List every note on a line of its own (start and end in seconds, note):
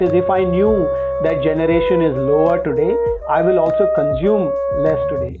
0.00 1.58 C#5
1.58 2.11 B4
2.11 2.63 C#5
2.65 3.18 A#4
3.21 4.23 D#5
4.23 5.28 C#5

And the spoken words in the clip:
is if I knew that generation is lower today, I will also consume less today